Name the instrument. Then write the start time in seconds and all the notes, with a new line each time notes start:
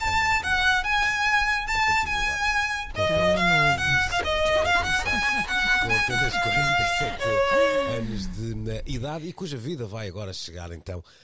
violin
0.00 A5
0.43 F#5
0.83 G#5
1.67 A5
2.06 G#5
2.96 D#5
3.36 F5
3.77 F#5
4.11 F5
4.24 D#5
4.65 F5
4.83 F#5
5.04 G#5
5.47 F#5
5.89 G#5
6.09 F#5
6.32 F5
7.19 C#5